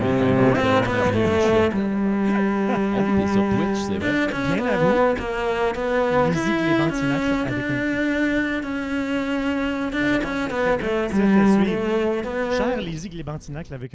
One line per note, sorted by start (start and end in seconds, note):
0.00 0.55 C3
0.55 0.84 C4
0.85 1.13 B3
1.13 1.70 A3
1.72 4.01 G3
4.01 4.30 D4
4.31 4.58 C#4
4.58 5.15 B3
5.18 5.75 A#3
5.75 6.32 B3
6.33 6.89 E4
6.89 7.47 C#4
7.48 8.62 D4
8.62 9.92 C#4
9.92 10.21 D4
10.23 10.50 C#4
10.50 10.79 B3
10.81 11.10 A3
11.12 11.66 G3
11.66 12.23 A3
12.23 12.81 B3